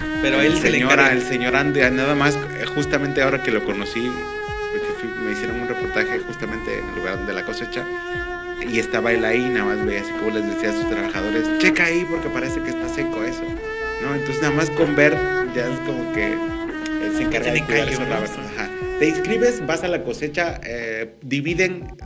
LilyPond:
\new Staff \with { instrumentName = "cello" } { \time 4/4 \tempo 4 = 97 dis'4 fis'2 gis'4 | fis'2 gis'2 | fis'2 f'2~ | f'2 fis'2 |
e'2 dis'4 e'4~ | e'2 a'2 | fis'4 e'2 dis'4 | gis'2 fis'2 | }